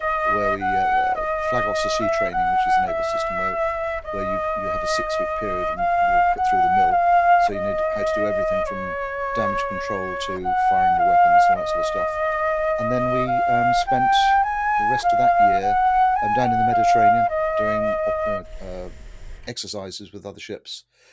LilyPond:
\new Staff \with { instrumentName = "flute" } { \time 4/4 \tempo 4 = 104 dis''4 fis''4 dis''4. e''8 | fis''4 e''2 dis''4~ | dis''2 f''4 fis''4 | f''4 dis''2 cis''4~ |
cis''2 fis''4 f''4 | dis''2. f''4 | g''4 gis''4 f''4 fis''4 | gis''8 fis''8 f''4 dis''2 | }